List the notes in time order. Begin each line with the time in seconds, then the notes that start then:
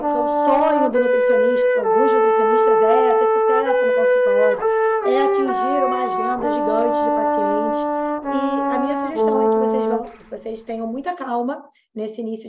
0.00 D4
0.94 B4
1.83 A4
3.64 B4
4.60 A4
5.02 G4
5.47 F#4
6.41 D4
8.22 C#4
9.12 A3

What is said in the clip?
Porque o sonho do nutricionista, para alguns nutricionistas, é ter sucesso no consultório, é atingir uma agenda gigante de pacientes. E a minha sugestão é que vocês vão, que vocês tenham muita calma nesse início